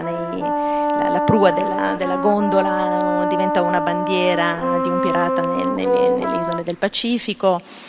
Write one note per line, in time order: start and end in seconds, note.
0.00 0.39 E4
0.39 1.99 D4
1.99 2.37 C#4
2.37 4.57 D4
4.60 5.80 C4
5.80 6.20 B3
6.22 6.62 E4